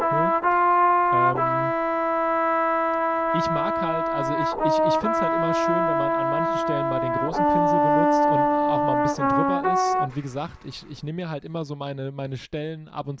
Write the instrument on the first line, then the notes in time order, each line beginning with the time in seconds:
trombone
0.00 E4
0.42 F4
1.36 E4
4.59 D#4
5.03 E4
7.35 D4
9.17 C#4
9.63 F#4